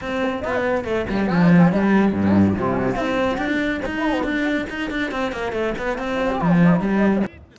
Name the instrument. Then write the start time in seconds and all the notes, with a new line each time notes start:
cello
0.01 C4
0.44 B3
0.84 A3
1.09 G3
1.30 F3
1.72 G3
2.12 G2
2.57 C3
2.95 C4
3.37 D4
3.85 D#4
4.23 D4
4.69 D#4
4.90 D4
5.11 C4
5.32 A#3
5.52 A3
5.78 B3
5.98 C4
6.41 F3
6.79 G3